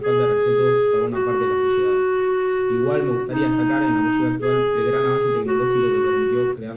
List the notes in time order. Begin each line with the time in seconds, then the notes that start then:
0.00 G#4
1.12 F#4
3.29 D#4
4.38 G#4
5.44 F#4